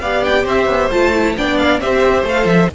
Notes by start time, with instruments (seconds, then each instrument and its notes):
0.00 cello B3, viola G4, violin D5 F5
0.23 violin G5
0.43 cello C4, violin C5 E5
0.65 cello B3
0.90 cello A3, viola F4, violin A5
1.13 viola E4
1.37 cello B3, viola D4, violin D5 G5
1.57 violin F5
1.80 cello C4, viola G4, violin C5 E5
2.22 cello A3, viola A4, violin F5
2.45 cello F3, violin E5